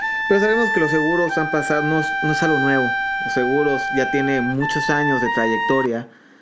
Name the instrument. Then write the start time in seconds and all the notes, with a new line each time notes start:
clarinet
0.00 A5
1.28 G5
4.59 A5
5.25 A#5